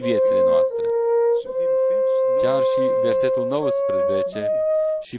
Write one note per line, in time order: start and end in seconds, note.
0.00 0.70 C5
0.70 1.42 A#4
1.44 3.59 C5
3.59 4.31 C#5
4.32 5.04 D#5